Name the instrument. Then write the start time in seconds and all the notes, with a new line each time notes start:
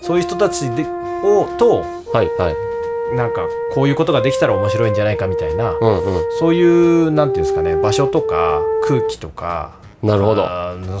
horn
0.01 F4
2.06 A#4
4.06 C5
5.10 A#4
7.12 G4
8.14 A4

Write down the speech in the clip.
そういう人たちでをとはいはいなんかこういうことができたら面白いんじゃないかみたいな、うんうん。そういうなんていうんですかね場所とか空気とかなるほど。